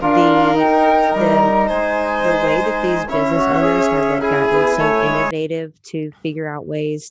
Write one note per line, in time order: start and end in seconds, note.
0.00 0.56 D4
0.00 0.54 F4
0.00 1.67 A#4
0.00 0.57 F5
0.54 3.07 D#4
0.54 1.12 D#4
0.54 1.12 G5
1.12 1.70 G3
1.12 1.68 A#5
1.67 3.08 G#3
1.67 3.07 C5
1.67 3.09 G#5
3.08 4.48 C#4
3.08 3.36 E4
3.08 4.20 C#5
3.08 4.20 E5
3.37 3.62 F#4
3.62 4.18 G#4
4.20 5.31 E4
4.20 4.76 G#4
4.20 5.31 G#5
4.50 4.77 B3
4.77 5.04 A3
4.77 5.31 C#5
5.04 5.31 G#3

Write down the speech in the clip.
the the the way that these business owners have like gotten so innovative to figure out ways